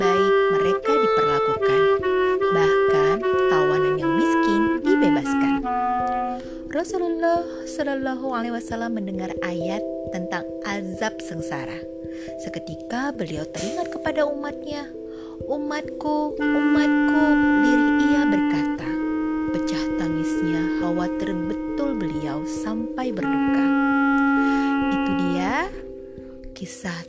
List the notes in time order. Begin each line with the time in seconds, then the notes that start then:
0.00 G4
0.83 A4
1.59 G4
2.00 F#4
2.38 G4
3.20 F#4
3.99 E4
4.82 D4
5.21 C#4
5.61 B3
6.40 E4
16.38 D4
18.78 D#4
23.19 C#4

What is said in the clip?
baik mereka diperlakukan bahkan tawanan yang miskin dibebaskan. Rasulullah Shallallahu Alaihi Wasallam mendengar ayat tentang azab sengsara. Seketika beliau teringat kepada umatnya, umatku, umatku, lirih ia berkata. Pecah tangisnya khawatir betul beliau sampai berduka. Itu dia kisah